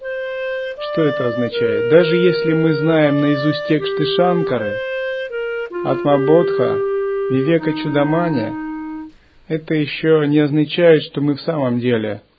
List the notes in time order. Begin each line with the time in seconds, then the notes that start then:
0.00 C5
0.76 D5
1.51 A#4
2.99 D5
3.78 G4
4.55 C5
5.30 A#4
5.70 F4
6.08 G4
7.56 D#4